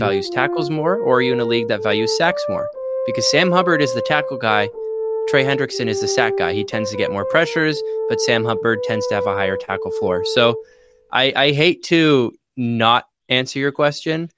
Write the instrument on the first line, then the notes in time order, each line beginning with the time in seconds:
horn
0.00 G4
0.23 F4
0.73 A#4
1.74 A4
2.23 D5
2.74 C5
4.46 A#4
4.73 A4
5.70 G4
6.70 C5
6.92 B4
7.19 C5
7.42 A#4
7.69 A4
8.68 B4
9.68 A4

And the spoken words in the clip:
values tackles more, or are you in a league that values sacks more? Because Sam Hubbard is the tackle guy, Trey Hendrickson is the sack guy. He tends to get more pressures, but Sam Hubbard tends to have a higher tackle floor. So I, I hate to not answer your question.